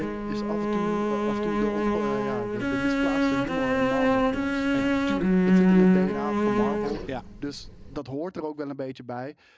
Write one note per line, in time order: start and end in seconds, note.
0.00 2.60 G#3
2.60 3.47 C#4
3.47 4.34 C4
4.34 5.21 C#4
5.22 6.07 F#3
6.07 6.94 G#3